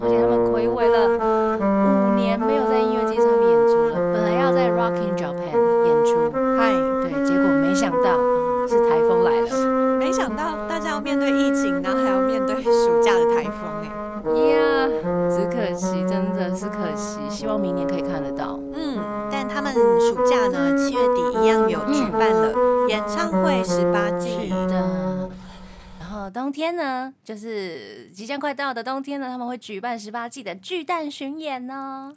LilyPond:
\new Staff \with { instrumentName = "bassoon" } { \time 4/4 \tempo 4 = 76 ais,4 ais8 a8 g4 a4 | ais4 f2 ais4 | c'4 cis'4 b4 ais4 | c'4 gis4 cis'4 c'4 |
ais4 gis4 dis4 f4 | fis4 gis4 cis2 | gis4 ais8 b8 cis'8 b8 a8 gis8 | a8 b8 gis8 fis8 f4 fis4 | }